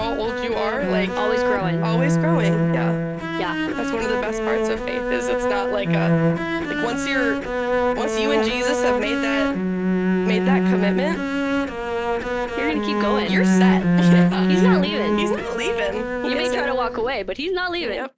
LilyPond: \new Staff \with { instrumentName = "cello" } { \time 4/4 \tempo 4 = 113 cis'8 b8 a8 fis8 b4 e4~ | e2 e'8 dis'8 cis'8 b8 | a4 b2 e4 | e'8 d'8 cis'4 b4 a4 |
b4 cis'4 fis2~ | fis4 cis'4 ais4 b8 ais8 | gis4 fis4 f4 fis4 | gis4 ais4 b2 | }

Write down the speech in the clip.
old you are. Like Always growing. always growing. Yeah. Yeah. That's one of the best parts of faith is it's not like a like once you're once you and Jesus have made that made that commitment, You're gonna keep going. you're set. Yeah. he's not leaving. He's not leaving. He you may try to walk away, but he's not leaving. Yep,